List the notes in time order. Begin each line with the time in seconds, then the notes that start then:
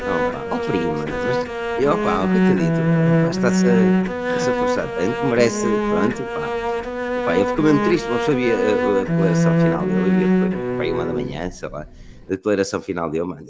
0.00 B3
0.32 A#3
1.09 B3
1.45 A#3
1.84 G#3
2.20 F#3
2.58 E3
3.31 F#3
4.06 B3
4.79 A#3
5.37 G#3
6.11 A#3
6.84 B3
7.58 G#3
7.94 A#3
8.31 B3
9.07 E3
9.78 F#3
10.54 B2